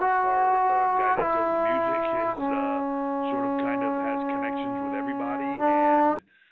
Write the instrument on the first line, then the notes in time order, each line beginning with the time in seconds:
trombone
0.00 F#4
1.20 E4
2.36 C#4
5.59 D4